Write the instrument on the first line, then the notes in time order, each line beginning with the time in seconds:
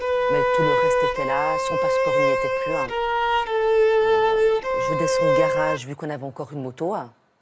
violin
0.00 B4
1.14 C5
2.88 A#4
3.46 A4
4.62 C5